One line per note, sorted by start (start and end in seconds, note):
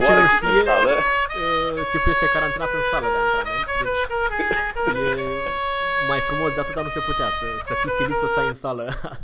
0.00 0.41 G#4
0.41 0.63 A#4
0.65 0.87 C5
0.87 1.28 C#5
1.28 1.71 D#5
1.76 2.60 C#5
2.60 3.02 B4
3.02 3.44 A#4
3.44 3.66 D#5
3.66 3.84 C#5
3.84 4.06 B4
4.09 4.30 A#4
4.30 4.73 G#4
4.75 4.93 A#4
4.93 5.15 B4
5.17 6.77 C#5
6.77 7.63 D#5
7.66 7.87 C#5
7.87 8.08 B4
8.10 8.52 A#4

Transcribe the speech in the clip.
cine nu știe, sală. Uh, Sifu este carantinat în sală de antrenament, deci e mai frumos de atâta nu se putea să, să fii silit să stai în sală